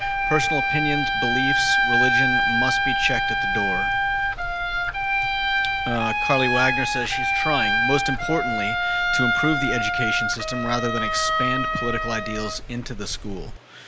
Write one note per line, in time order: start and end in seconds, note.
0.00 4.36 G5
4.37 4.91 F5
4.93 5.99 G5
5.99 7.08 G#5
7.10 8.18 G5
8.18 10.36 F5
10.38 12.57 D#5